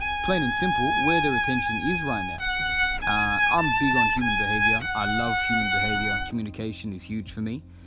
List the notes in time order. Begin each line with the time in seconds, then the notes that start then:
0.00 G#5
2.38 F#5
3.01 G#5
3.58 A5
4.20 G#5
4.81 F#5